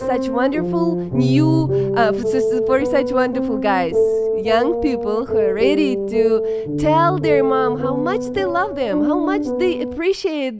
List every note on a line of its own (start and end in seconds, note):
0.00 0.55 C4
0.55 1.10 F3
1.11 1.66 C3
1.67 2.21 G3
2.21 2.77 A3
2.78 3.32 B3
3.32 3.88 C4
3.91 4.44 A3
4.44 5.28 A#3
5.28 5.56 A3
5.59 6.11 G3
6.11 6.65 A3
6.65 7.21 D3
7.21 7.77 A3
7.79 8.34 B3
8.35 8.90 C#4
8.90 9.45 D4
9.45 9.97 B3